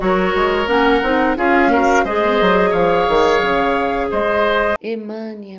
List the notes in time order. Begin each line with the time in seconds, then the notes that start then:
0.00 F#3 F#4 A#4 C#5
0.35 G#3
0.67 A#3 C#4 F#5
1.02 C4 D#4
1.36 C#4 F4 G#4 F5
1.71 F#4 A#4
2.04 G#3 G#4 C5 D#5
2.41 F#3
2.70 F3 C#5 F5
3.08 D#3
3.41 C#3
4.10 G#3 C5 D#5